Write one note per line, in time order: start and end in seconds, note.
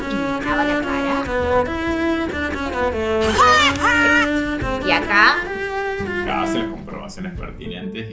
0.00 0.42 C#4
0.43 0.83 D4
0.83 1.25 C#4
1.26 1.66 B3
1.66 2.28 E4
2.32 2.53 D4
2.54 2.73 C#4
2.73 2.92 B3
2.92 3.34 A3
3.36 3.56 B3
3.56 3.76 C#4
3.76 4.60 D4
4.62 4.81 C4
4.81 5.02 D4
5.05 5.26 E4
5.26 5.46 F4
5.46 6.06 G4
6.06 6.27 F4
6.31 6.73 E4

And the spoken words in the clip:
y le lava la cara a todos los geocentristas. Y acá Claro, hace las comprobaciones pertinentes